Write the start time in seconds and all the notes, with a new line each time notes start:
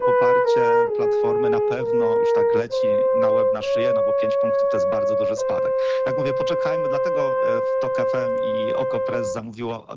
0.00 B4
0.45 A#4
0.87 G#4
1.77 A#4
2.69 C5
3.59 C#5
5.37 C5